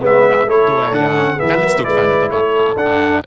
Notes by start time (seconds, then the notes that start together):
0.00 G#3 B3 B4 E5
0.45 A3 E4 A4 C#5
0.91 D3 D4 F#5
1.14 C#4
1.33 B3 G#4 E5
1.41 E3
1.60 F#3 A#4
1.82 G#3 E4 B4 D5
2.29 A3 A4 C#5
2.75 D4 F#5